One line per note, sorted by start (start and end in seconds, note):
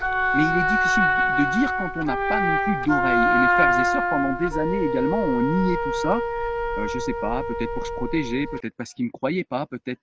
0.00 2.05 F#4
2.05 2.87 G4
2.87 4.51 F4
4.51 8.60 A#4